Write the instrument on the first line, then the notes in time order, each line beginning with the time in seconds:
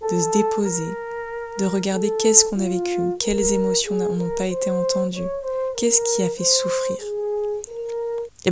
horn
0.01 A4
0.63 A#4
1.91 A4
2.56 F4
3.20 A#4
3.84 G#4
4.15 A#4
4.48 C5
5.13 C#5
5.42 C5
5.74 A#4
6.37 C5
6.98 G#4
7.67 A#4